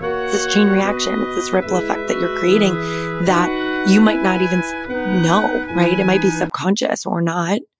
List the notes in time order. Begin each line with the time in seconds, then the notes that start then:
0.00 A#3 F#4 C#5 F#5
0.82 B3 B4 D#5
1.60 G#3 E4 E5
2.03 F#4
2.44 E3 G#4
3.25 D#4 F#4 F#5
4.05 E4 G#5
4.87 B3 D#4 F#5
5.67 E3 E4 G#5
6.07 D#4